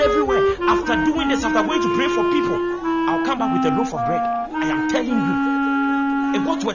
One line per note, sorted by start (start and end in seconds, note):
0.00 0.26 G#4
0.26 0.54 G4
0.58 0.83 F4
0.83 1.11 D#4
1.15 1.39 C#4
1.39 1.67 D#4
1.68 2.80 F4
2.80 3.34 E4
3.34 3.90 C4
3.92 4.48 A#3
4.50 5.05 D#4
5.05 6.73 C#4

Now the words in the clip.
everywhere, after doing this, after going to pray for people, I'll come back with a loaf of bread. I am telling you. It got to a